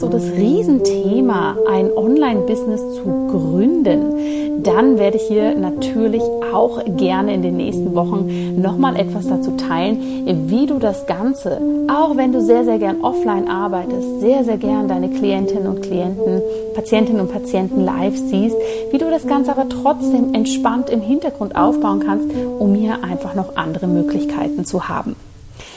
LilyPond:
\new Staff \with { instrumentName = "tuba" } { \time 4/4 \tempo 4 = 78 f4 g4 a4 b4 | c'4 d'4 a4 d'8 c'8 | ais4 c'4 f2 | c'2 cis'4 d'4 |
e'4 f'4 b4 c'4 | g4 a4 b4 c'4 | a4 b4 c'4 cis'4 | d'4 b4 cis'4 d'4 | }